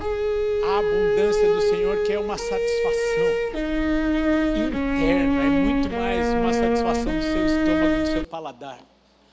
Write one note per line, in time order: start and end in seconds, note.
0.00 2.35 G#4
2.37 3.53 A#4
3.53 4.71 D#4
4.72 5.89 C#4
5.90 7.06 A#3
7.06 8.24 D#4